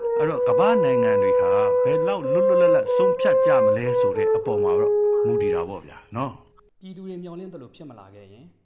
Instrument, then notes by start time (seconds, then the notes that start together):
horn
0.00 A#4
0.30 B4
2.21 C5
2.84 B4
3.16 C5
3.82 B4
4.14 A4
4.42 G#4